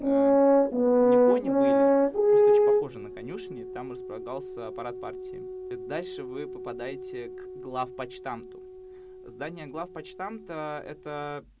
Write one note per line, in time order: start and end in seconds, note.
0.00 0.71 C#4
0.71 1.41 B3
1.41 2.12 C#4
2.14 2.84 G#4
2.84 11.31 F#4